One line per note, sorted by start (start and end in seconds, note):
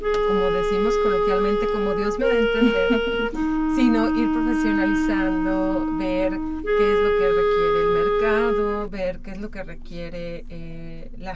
0.00 2.20 G#4
2.20 3.31 A#4
3.32 6.64 D#4
6.64 8.86 G#4